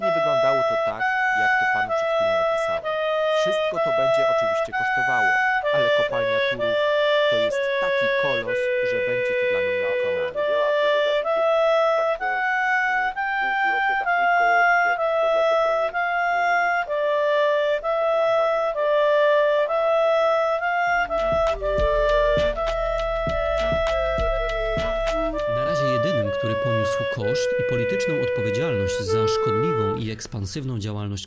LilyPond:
\new Staff \with { instrumentName = "clarinet" } { \time 4/4 \tempo 4 = 64 e''4 fis''4 e''4 dis''4 | e''4 fis''4 d''8 cis''8 d''4 | cis''4 b'2 d''4 | e''4 fis''4 g''4 f''4 |
e''4 f''4 d''4 e''4 | d''4 e''4 f''8 e''8 d''4 | e''2. d''4 | cis''4 b'2 a'4 | }